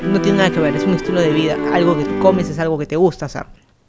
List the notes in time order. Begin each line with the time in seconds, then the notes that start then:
0.00 E3 B3 E4 G4
0.52 B2 D4
1.01 C#3 A3 E4
1.48 D3 D4 F#4
2.01 G2 B3 G4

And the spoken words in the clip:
No tiene nada que ver. Es un estilo de vida. Algo que tú comes es algo que te gusta. Sea,